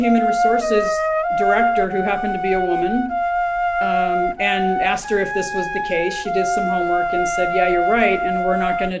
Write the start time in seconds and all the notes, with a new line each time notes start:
0.00 F5
0.61 D#5
1.23 F5
1.88 F#5
3.08 F5
4.36 F#5
5.02 G#5
6.24 F5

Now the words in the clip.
human resources director, who happened to be a woman, um, and asked her if this was the case, she did some homework and said, "Yeah, you're right, and we're not going to